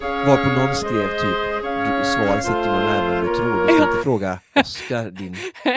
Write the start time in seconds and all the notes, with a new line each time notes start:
0.00 C#4 G#4 C#5 F5
0.81 G#3 C5 D#5
1.62 C#4 C#5 F5
2.43 A3 F4 C5
3.21 A#3 A#4 C#5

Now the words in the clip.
Varpå någon skrev typ, du, svaret sitter nog närmare än du tror. Du ska Ja. inte fråga Oskar, din